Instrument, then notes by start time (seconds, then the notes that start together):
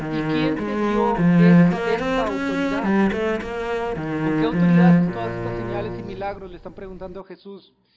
cello
0.00 D#3
0.58 G#3
1.18 F3
1.72 A#3
1.99 C4
2.27 C#4
2.82 G3
3.12 A3
3.41 A#3
3.96 D#3
4.52 F3
5.07 A#2